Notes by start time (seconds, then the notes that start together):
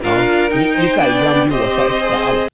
0.00 D4 F4 A#4 F5
0.49 D#4 G5
0.75 C5
0.97 B3 D4 D5
1.49 C4 G4 C5 D#5
2.00 G#4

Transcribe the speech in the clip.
Ja, Li- Lite så här grandiosa extra allt.